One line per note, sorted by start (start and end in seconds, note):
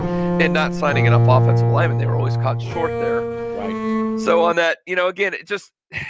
0.00 0.89 F3
0.89 2.71 A#2
2.72 3.62 A#3
3.62 4.52 A3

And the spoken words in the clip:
in not signing enough offensive linemen. They were always caught short there. Right. So on that, you know, again, it just